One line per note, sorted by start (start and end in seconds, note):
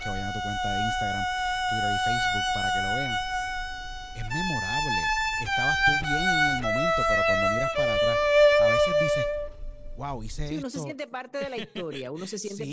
0.00 4.30 F#5
4.30 5.45 A5
5.45 6.03 G5
6.03 6.61 F#5
6.62 7.75 E5
7.75 9.48 D5